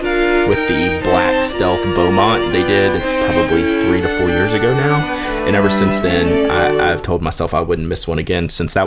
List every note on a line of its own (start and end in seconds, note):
0.00 0.50 D4
0.00 0.50 F4
0.00 1.01 A#4
0.00 0.49 F5
0.49 1.50 D#4
0.49 1.03 D#4
0.49 0.99 G5
1.00 1.51 C4
1.00 1.47 C5
1.00 1.50 A5
1.47 2.51 A#3
1.47 3.00 F4
1.47 2.97 D5
1.47 2.49 A#5
2.49 3.01 B3
2.49 3.99 G5
2.98 3.50 C4
2.98 3.50 D#4
2.98 3.48 C5
3.49 4.00 C#4
3.49 4.00 E4
3.49 4.99 A4
4.00 4.75 D4
4.00 6.02 D4
4.00 4.25 F#5
4.26 4.51 G5
4.51 5.50 F#5
4.78 5.00 C#4
5.00 5.25 B3
5.00 6.00 B4
5.27 5.52 A3
5.50 6.01 G3
5.50 6.24 E5
6.01 6.49 A3
6.01 6.51 C#4
6.01 7.05 A4
6.24 6.99 D5
6.49 6.99 D3
6.49 7.01 F#4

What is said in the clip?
with the black stealth Beaumont they did. It's probably three to four years ago now. And ever since then, I, I've told myself I wouldn't miss one again since that